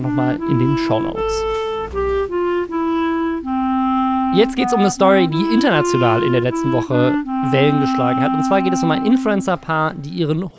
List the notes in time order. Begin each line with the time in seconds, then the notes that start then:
0.00 D4
0.37 E4
1.13 A4
1.92 G4
2.28 F4
2.68 E4
3.42 C4
4.54 B3
4.96 C4
5.29 E4
5.69 F4
6.47 E4
6.87 D4
7.23 C4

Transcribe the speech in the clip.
nochmal in den Show Notes. Jetzt geht es um eine Story, die international in der letzten Woche Wellen geschlagen hat. Und zwar geht es um ein Influencer-Paar, die ihren